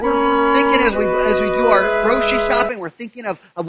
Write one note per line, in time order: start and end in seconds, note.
0.00 0.90 A#3
0.00 0.91 C#4
0.00 0.91 C#5
0.00 0.90 B5
0.91 1.79 B3
0.91 1.79 F#4
0.91 2.69 B4
0.91 1.80 D#5
1.79 2.68 G#3
1.79 2.69 G#4
1.79 2.69 E5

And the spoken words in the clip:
We're, we're thinking as we, as we do our grocery shopping, we're thinking of, of